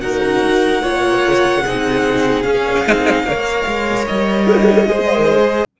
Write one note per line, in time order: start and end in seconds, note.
0.00 0.82 D#4
0.00 0.82 F#4
0.00 0.82 A#4
0.00 2.42 F#5
0.82 1.64 A#3
0.82 1.63 F4
0.82 1.63 C#5
1.63 2.43 C4
1.63 2.45 D#4
1.63 3.25 G#4
2.42 2.84 C#4
2.42 2.85 C#4
2.42 4.04 F5
2.86 3.23 C4
2.86 3.27 D#4
3.23 3.64 A#3
3.23 4.87 A#4
3.23 4.88 C#5
3.66 4.07 G#3
4.06 4.86 G3
4.06 5.65 D#5
4.86 5.65 G#3
4.86 5.65 G#4
4.86 5.65 C5